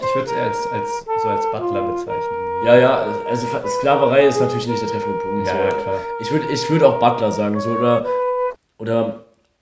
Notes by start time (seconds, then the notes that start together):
0.00 C5
0.25 A#4
1.06 A4
1.56 F4
2.06 A#4
3.61 B4
3.88 A#4
4.13 G#4
4.65 A#4
7.51 C#5
8.01 B4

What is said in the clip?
Ich, ich würde es eher als, als, so als Butler bezeichnen. So. Ja, ja, also Ver- Sklaverei ist natürlich nicht der treffende Punkt. Ja, so. ja, klar. Ich würde ich würd auch Butler sagen, so oder, oder